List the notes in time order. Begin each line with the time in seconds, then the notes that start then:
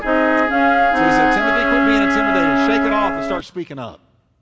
0.00 C4 D#4 G#4 D#5
0.47 C#4 F5
0.91 C4 D#4 F#5
1.37 C#4 E5
2.28 C#3